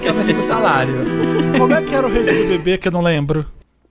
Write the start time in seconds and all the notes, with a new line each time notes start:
0.00 B3 D#4 F#4 B4
0.52 D#3 B3
1.04 E3 E4 G4
1.58 G4
1.85 D3
2.08 C#3 E4 A4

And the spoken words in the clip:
que aumentam o salário. Como é que era o Rede do Bebê que eu não lembro?